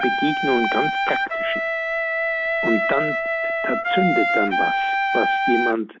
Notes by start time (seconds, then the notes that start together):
0.00 G5
1.30 E5
3.84 F5
4.50 G5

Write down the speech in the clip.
Begegnungen ganz praktischen. Und dann, da zündet dann was, was jemand